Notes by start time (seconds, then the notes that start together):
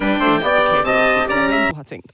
0.00 G3 D4 B4 G5
0.19 A3 C5
0.41 B3 G4 D5
0.83 C4 D#5 A5
1.28 C#4 D5 A#5
1.51 E5